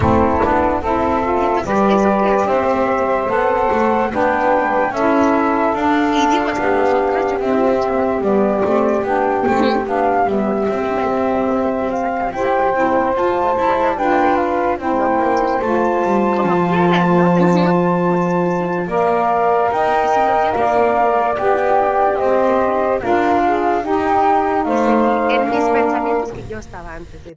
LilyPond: <<
  \new Staff \with { instrumentName = "flute" } { \time 4/4 \tempo 4 = 73 a'4 e''4 d''4 e''4 | fis''4 g''4 e''4 f''4~ | f''4 e''4 d''4 g''4 | f''8 e''2 f''8 g''4 |
a''4 g''8 f''8 g''4 a''4~ | a''2. f''4 | g''4 f''4 g''4 dis''4 | f''4 g''4 f''2 | }
  \new Staff \with { instrumentName = "saxophone" } { \time 4/4 e'4 a'4 b'4 c''4~ | c''4 b'4 a'2 | g'1~ | g'2. c''4~ |
c''4 b'4 c''2~ | c''2. d''4 | dis''4 d''2 c''4 | ais'8 gis'8 g'4 c''4 ais'4 | }
  \new Staff \with { instrumentName = "saxophone" } { \time 4/4 c'8 d'8 e'8 f'8 g'2 | a'4 d'4 e'4 d'4~ | d'4 c'4 b8 c'8 d'8 c'8 | d'8 b8 c'2 g'8 e'8 |
f'8 e'8 f'4 e'4 f'4~ | f'2. ais'4~ | ais'2 g'2 | f'4 dis'2 d'4 | }
  \new Staff \with { instrumentName = "double bass" } { \time 4/4 a8 b8 c'4 g4 c'4 | b8 a8 b4 cis'4 d'4 | b4 c'4 g8 a8 b8 a8 | b8 g8 c'2 e'8 c'8 |
f'8 e'8 d'4 c'8 ais8 a8 g8 | f2. ais4 | dis'4 ais4 b4 c'4 | d'4 dis'4 a4 ais4 | }
>>